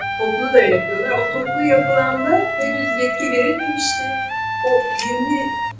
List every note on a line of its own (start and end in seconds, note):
0.00 0.71 G5
0.71 1.43 E5
1.45 2.17 F5
2.17 3.58 E5
3.58 4.29 G5
4.29 5.00 A5
5.00 5.71 A#5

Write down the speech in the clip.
Toplu da yapıyorlar. O toplu yapılanda henüz yetki verilmemişti. O 20